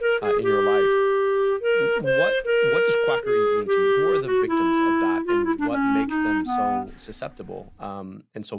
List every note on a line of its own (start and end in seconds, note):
0.00 0.20 A#4
0.21 0.41 G#4
0.42 1.60 G4
1.60 2.01 A#4
2.03 2.44 C5
2.44 3.23 A#4
3.23 3.63 G#4
3.65 4.24 G4
4.24 4.44 F#4
4.46 5.25 E4
5.25 5.44 F4
5.44 5.54 E4
5.58 5.68 D4
5.70 6.07 C#4
6.07 6.43 D#4
6.43 6.84 B3